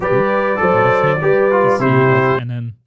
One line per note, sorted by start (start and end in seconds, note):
0.00 0.59 G3
0.00 0.56 G4
0.00 0.59 B4
0.00 1.80 D5
0.56 1.21 F#3
0.56 1.16 A4
0.56 1.20 C5
1.21 1.79 G3
1.21 1.51 G4
1.21 1.80 B4
1.51 1.79 F4
1.79 2.39 C3
1.79 2.39 E4
1.79 2.39 G4
1.79 2.39 C5